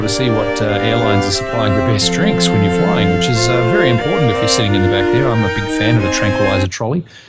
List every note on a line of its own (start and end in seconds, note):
0.00 0.65 A#3
0.00 1.33 D4
0.00 2.00 G4
0.00 0.67 D5
0.65 1.31 B3
0.65 1.33 F5
1.32 1.99 C4
1.32 3.33 C4
1.32 1.99 E5
1.99 3.31 F3
1.99 3.33 A4
1.99 5.32 F5
3.31 3.98 A3
3.31 3.97 F4
3.31 4.00 C5
3.97 4.32 A#3
3.97 4.64 A#4
3.97 4.67 D5
4.32 4.65 C4
4.65 5.30 D4
4.65 5.35 F4
4.65 5.98 A#4
5.30 5.97 D#4
5.30 6.65 D#4
5.30 5.98 G5
5.98 6.65 C4
5.98 6.65 C5
5.98 6.65 G#5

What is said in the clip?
to see what uh, airlines are supplying the best drinks when you're flying, which is uh, very important if you're sitting in the back there. I'm a big fan of the tranquilizer trolley.